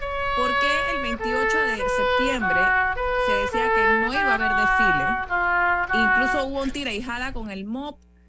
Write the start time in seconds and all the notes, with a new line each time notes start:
0.00 C#5
1.19 A4
1.78 B4
2.40 F#4
2.95 B4
3.51 A4
4.13 G4
4.38 F#4
5.29 F4
5.88 F#4